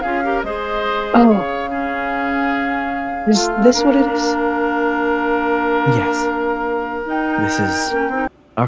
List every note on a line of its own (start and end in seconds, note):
0.00 0.43 C#4
0.00 0.23 F4
0.00 0.23 G#4
0.00 0.41 F5
0.23 0.44 G4
0.23 0.45 A#4
0.42 1.26 G#3
0.42 1.69 G#4
0.42 1.28 C5
0.42 1.25 D#5
1.25 3.32 C#3
1.25 1.70 C#5
1.25 7.04 F5
1.69 3.32 C#4
1.69 3.35 G#4
3.32 3.73 A3
3.32 3.53 F4
3.32 3.73 F4
3.58 3.73 C4
3.73 7.05 A#3
3.73 7.04 D4
3.73 8.27 A#4
7.05 7.88 D#4
7.05 8.27 G5
7.90 8.08 A#3
7.90 8.11 C#4
8.08 8.27 C4
8.08 8.27 D#4